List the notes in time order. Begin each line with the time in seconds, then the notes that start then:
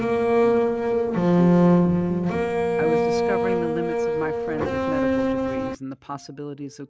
0.00 A#3
1.14 F3
2.29 A#3
4.64 C4